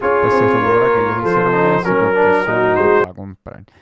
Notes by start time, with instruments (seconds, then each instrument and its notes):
0.00 tuba C#4, trombone F4, horn G#4, trumpet C#5
0.30 tuba C4
0.61 tuba A#3, horn A#4
1.22 tuba F3, horn A4, trumpet C5
1.52 trombone D#4
1.84 tuba F#3, trombone C#4, trumpet A#4, horn A#4
2.14 trombone D4
2.45 trombone D#4, horn F#4
2.75 tuba G#3, trumpet C5